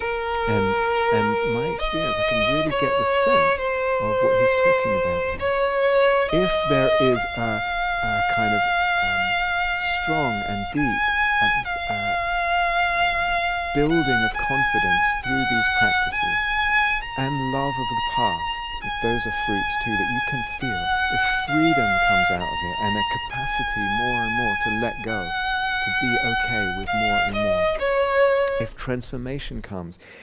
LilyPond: \new Staff \with { instrumentName = "violin" } { \time 4/4 \tempo 4 = 67 ais'2 dis''4 cis''4 | c''2 cis''4 dis''4 | f''1 | gis''4 f''2~ f''8 fis''8 |
gis''4 fis''4 gis''4 ais''4~ | ais''4 gis''2 fis''4 | f''4 ais''4 gis''2 | fis''2 f''8 dis''8 cis''4 | }